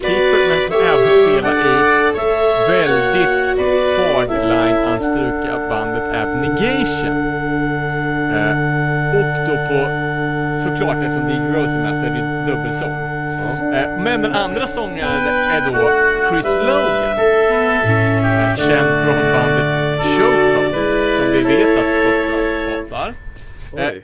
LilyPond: <<
  \new Staff \with { instrumentName = "clarinet" } { \time 4/4 \tempo 4 = 84 d''4 e''4 fis''4 e''4 | fis''4 d''4 e''4 fis''4~ | fis''1~ | fis''1~ |
fis''1~ | fis''4 g''4 fis''4 e''4~ | e''2 d''2~ | d''2 cis''2 | }
  \new Staff \with { instrumentName = "oboe" } { \time 4/4 b'4 cis''4 d''4 cis''4~ | cis''4 b'4 a'2~ | a'1~ | a'1~ |
a'1~ | a'4 b'4 fis'4 b'4 | a'4. g'8 fis'2 | a'4 b'4 a'2 | }
  \new Staff \with { instrumentName = "viola" } { \time 4/4 fis'4 g'4 a'2 | fis'2 e'4 d'4~ | d'1~ | d'1~ |
d'1~ | d'1~ | d'8 b8 cis'4 a2 | fis'4 e'2. | }
  \new Staff \with { instrumentName = "tuba" } { \time 4/4 b4 a8 g8 d'4 a4 | ais4 b4 cis'4 d'4~ | d'4 d2.~ | d1~ |
d2. d'4 | cis'4 b4 a4 g4 | a4 a,4 d2 | d'4 gis4 a2 | }
>>